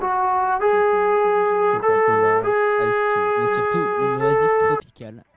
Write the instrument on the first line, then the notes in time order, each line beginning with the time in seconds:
trombone
0.00 F#4
0.60 G#4
1.82 A4
2.43 G#4
4.20 A4